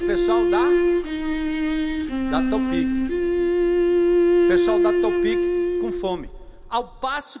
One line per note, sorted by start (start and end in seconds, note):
0.00 1.03 F4
1.03 2.07 D#4
2.08 3.09 C4
3.09 6.20 F4